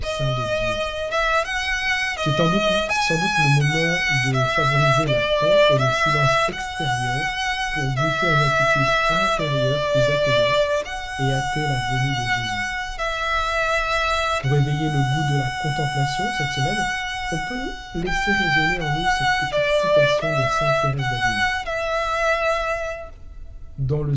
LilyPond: \new Staff \with { instrumentName = "violin" } { \time 4/4 \tempo 4 = 83 dis''4. e''8 fis''4 dis''4 | gis''4 fis''4 e''4 d''4 | e''4 fis''2 e''4~ | e''4 d''2 fis''4~ |
fis''2 e''2 | fis''1~ | fis''4 g''4 fis''4 d''4 | e''4 fis''4 e''2 | }